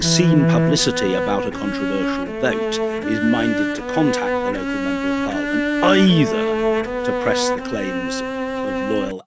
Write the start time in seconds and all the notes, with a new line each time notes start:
0.02 E3
0.76 B3
1.53 C#4
2.26 A3
3.02 D4
3.78 B3
4.55 C#4
5.32 D4
6.08 A3
6.85 B3
7.58 C4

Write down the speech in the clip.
seen publicity about a controversial vote, is minded to contact the local member of parliament either to press the claims of loyal